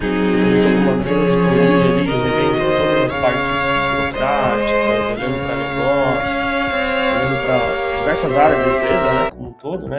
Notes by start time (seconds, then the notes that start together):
0.00 F#3 C4 D#4 G#4
1.00 F3 C#4 G#4 C#5
2.04 D#3 F#4 A#4 D#5
2.58 C5
3.08 C#3 G#4 C#5 F5
4.12 G#3 C5 D#5
5.16 C#3 C#5 F5
6.22 C#4
6.70 C4
7.24 A#3 G4
8.27 C4 C5 E5
8.81 A#4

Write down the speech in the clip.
Então começou com uma grande auditoria ali, revendo todas as partes burocráticas, olhando para negócio, olhando para diversas áreas da empresa, né, como um todo, né?